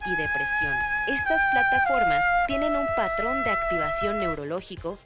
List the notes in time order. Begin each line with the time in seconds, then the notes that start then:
0.01 G#5
1.25 G5
1.85 F5
2.49 E5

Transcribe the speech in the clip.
y depresión. Estas plataformas tienen un patrón de activación neurológico